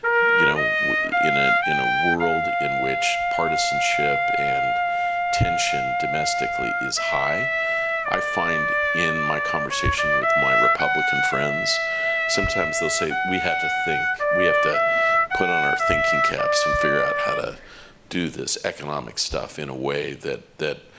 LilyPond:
\new Staff \with { instrumentName = "trumpet" } { \time 4/4 \tempo 4 = 110 ais'4 dis''4 f''4 g''4 | f''1~ | f''1~ | f''8. e''2 d''4~ d''16~ |
d''4.~ d''16 cis''8 d''8 e''4 fis''16~ | fis''8. e''2.~ e''16 | fis''2 d''4 e''4 | fis''4 e''4 d''2 | }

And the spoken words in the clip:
you know, in a in a world in which partisanship and tension domestically is high, I find in my conversation with my Republican friends, sometimes they'll say, we have to think, we have to put on our thinking caps and figure out how to do this economic stuff in a way that, that